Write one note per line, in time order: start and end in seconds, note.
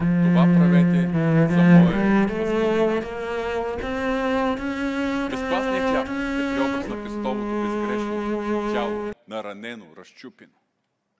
0.00 1.13 F3
1.13 1.49 E3
1.49 1.87 F3
1.92 2.28 G3
2.28 3.02 A3
3.02 3.78 A#3
3.82 4.57 C4
4.57 5.30 C#4
5.30 6.06 C4
6.06 6.82 C#4
6.86 9.13 G#3